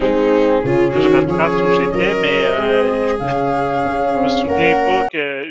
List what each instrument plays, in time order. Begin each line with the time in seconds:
0.00 tuba G#3, horn C4, viola D#4, flute G#4
0.63 tuba C#3, horn C#4, viola F4
0.91 tuba D#3, viola F#4
1.27 tuba F3, viola G#4, flute C#5
1.90 tuba F#3, viola A#4, flute D#5
2.55 tuba G#3, horn C4, viola G#4
3.18 tuba C#3, horn C#4, flute F5
3.85 tuba C#4
4.14 tuba C4
4.47 tuba A#3, viola A#4, flute F#5